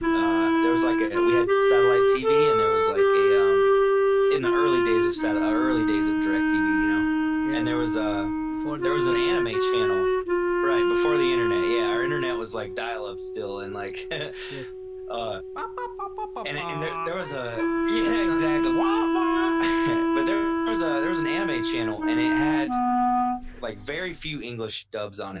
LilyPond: \new Staff \with { instrumentName = "clarinet" } { \time 4/4 \tempo 4 = 82 e'4. f'8 g'4 a'4 | g'2 f'4 dis'4~ | dis'1 | f'4 fis'4 f'2~ |
f'4 fis'2.~ | fis'1 | e'1~ | e'2 dis'4 b4 | }